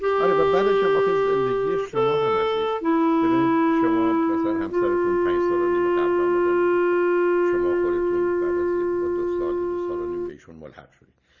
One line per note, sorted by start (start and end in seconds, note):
0.00 1.87 G4
1.92 2.81 A4
2.81 4.69 E4
4.69 10.31 F4